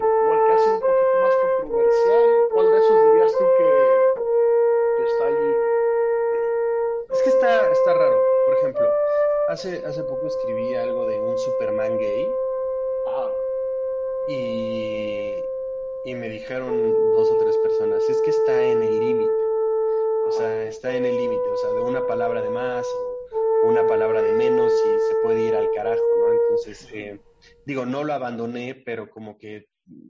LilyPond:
\new Staff \with { instrumentName = "horn" } { \time 4/4 \tempo 4 = 72 a'4 c''4 ais'4 a'4 | c''4 ais'2.~ | ais'8 c''2 d''4 c''8~ | c''1~ |
c''1 | a'1~ | a'4 b'2. | a'2. ais'4 | }